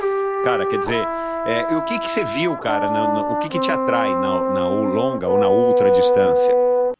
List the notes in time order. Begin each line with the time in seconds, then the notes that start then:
0.00 G4
0.89 E4
2.64 D4
3.49 C4
5.22 B3